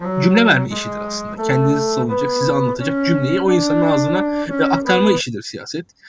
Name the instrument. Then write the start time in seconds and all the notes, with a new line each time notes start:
bassoon
0.00 F#3
0.70 G#3
1.36 A3
2.08 B3
2.77 C#4
3.45 D4
4.47 C#4
4.84 B3